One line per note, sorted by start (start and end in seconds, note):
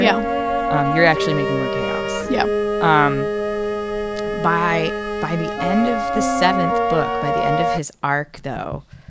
0.00 1.11 A#3
0.00 1.11 C#4
0.00 2.23 C#5
0.00 1.12 F5
1.11 2.23 G3
1.11 2.22 A#4
1.11 5.55 D#5
2.23 5.57 G#3
2.23 6.67 G#4
2.23 5.56 C5
5.55 6.12 C#4
5.55 7.78 C#5
5.55 6.94 F5
6.13 6.68 C4
6.68 7.79 A#3
6.68 7.79 A#4
6.94 7.22 F#5
7.23 7.79 F5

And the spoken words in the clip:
Yeah. Um, you're actually making more chaos. Yeah. By by the end of the seventh book, by the end of his arc, though,